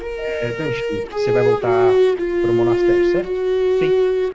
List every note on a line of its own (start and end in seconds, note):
0.00 1.07 A#4
1.11 1.61 G#4
1.61 2.15 F#4
2.18 3.23 F4
3.23 4.31 F#4